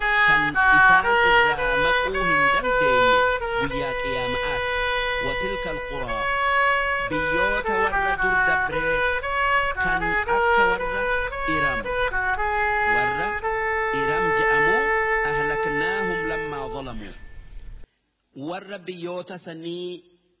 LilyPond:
\new Staff \with { instrumentName = "oboe" } { \time 4/4 \tempo 4 = 114 gis'4 fis'4 ais'4 b'4 | cis''4 b'4. ais'8 b'4~ | b'2.~ b'8 cis''8~ | cis''4. b'4 a'8 g'8 fis'8~ |
fis'8 b'4 cis''4 fis'8 gis'8 ais'8~ | ais'8 b'4 cis''4 b'8 fis'8 gis'8~ | gis'4. a'2~ a'8~ | a'1 | }